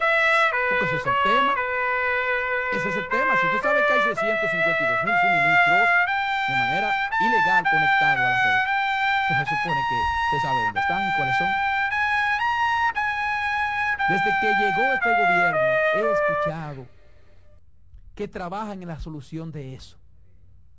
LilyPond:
\new Staff \with { instrumentName = "trumpet" } { \time 4/4 \tempo 4 = 116 e''4 b'4 cis''4 b'4~ | b'2 c''4 d''4 | e''4.~ e''16 f''2 g''16~ | g''4.~ g''16 a''4 g''4 fis''16~ |
fis''8. g''4. gis''8 ais''4~ ais''16~ | ais''8. g''2~ g''16 gis''4 | ais''4 gis''2 g''4~ | g''4 f''4 dis''4 d''4 | }